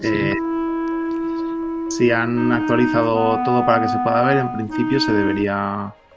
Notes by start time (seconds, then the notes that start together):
0.00 E4
2.33 D#4
3.10 B3
4.68 D#4